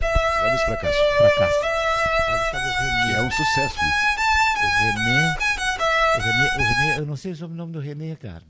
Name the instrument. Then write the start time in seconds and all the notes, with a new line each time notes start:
violin
0.02 E5
0.83 D5
1.62 E5
2.53 F#5
3.30 A5
3.76 G#5
4.17 A5
4.55 G#5
4.96 F#5
5.40 G#5
5.57 F#5
5.79 E5
6.19 F#5
6.58 G#5